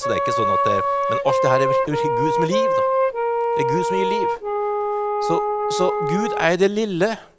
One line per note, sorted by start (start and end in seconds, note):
0.00 1.23 C#5
1.23 1.87 C5
1.89 2.49 A#4
2.49 3.12 C5
3.12 4.38 A#4
4.40 6.45 G#4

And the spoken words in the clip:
så det er ikke sånn at det, Men alt det her er Gud som er liv. da. Det er Gud som gir liv. Så, så Gud er det lille,